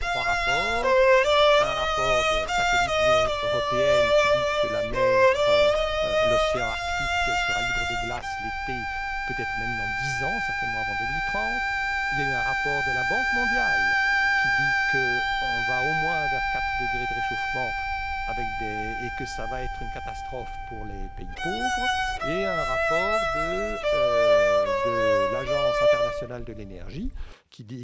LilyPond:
\new Staff \with { instrumentName = "violin" } { \time 4/4 \tempo 4 = 73 f''4 c''8 d''8 dis''4 f''8 dis''8 | d''2 c''8 d''8 dis''4 | f''2 g''2~ | g''1~ |
g''1~ | g''1~ | g''2 fis''4 e''4~ | e''4 d''4 cis''4 d''4 | }